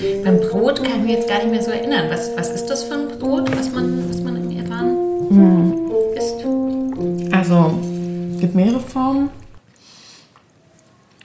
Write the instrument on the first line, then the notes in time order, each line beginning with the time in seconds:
tuba
0.00 G3
0.25 A3
0.50 A#3
0.79 C4
1.05 A#3
3.21 C4
3.75 F3
4.79 F4
5.37 E4
5.90 A3
6.16 A#3
6.43 C4
6.97 F3